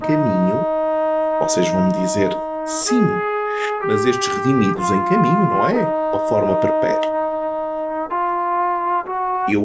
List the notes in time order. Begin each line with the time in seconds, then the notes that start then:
0.00 D#4
2.86 G#4
3.81 G4
4.77 F4
5.74 D#4
8.10 F4
9.06 F#4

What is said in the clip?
caminho, vocês vão me dizer sim, mas estes redimidos em caminho não é uma forma perpétua. Eu